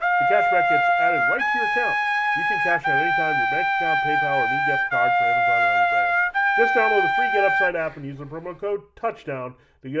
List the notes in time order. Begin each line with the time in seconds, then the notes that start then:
0.00 F5
1.38 G#5
2.83 G5
4.90 F5
6.33 G5